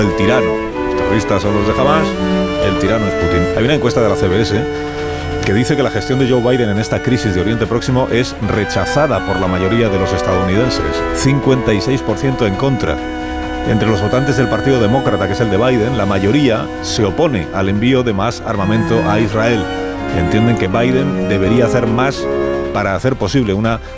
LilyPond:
<<
  \new Staff \with { instrumentName = "violin" } { \time 4/4 \tempo 4 = 84 cis''4 b'4 cis''4 d''4 | e''4 fis''2.~ | fis''2.~ fis''8. g''16~ | g''8. fis''8 e''8 d''4 e''4 fis''16~ |
fis''1~ | fis''1~ | fis''2 gis''4 fis''4 | f''4 dis''2 cis''4 | }
  \new Staff \with { instrumentName = "viola" } { \time 4/4 a'4 fis'8 gis'8 a'2~ | a'1~ | a'2.~ a'8. b'16~ | b'8. cis''4 b'8 d''8 gis'4 cis''16~ |
cis''8. b'2.~ b'16~ | b'1~ | b'2. ais'4 | f'4 ais'4 gis'8 fis'8 f'4 | }
  \new Staff \with { instrumentName = "saxophone" } { \time 4/4 e'4 d'4 e'4 d'4~ | d'8 cis'8 d'2.~ | d'1~ | d'8. cis'4 fis'4 e'4~ e'16~ |
e'4.~ e'16 dis'2~ dis'16~ | dis'1~ | dis'2 e'8 dis'8 cis'4~ | cis'2 c'4 gis4 | }
  \new Staff \with { instrumentName = "cello" } { \time 4/4 a4 b4 a8 g8 fis8 d8 | a4 d2.~ | d4.~ d16 d'4 cis'4 b16~ | b8. ais4 b4 cis'8 b8 a16~ |
a8. b2.~ b16~ | b1~ | b2 e4 ais4 | gis4 fis4 gis4 cis4 | }
>>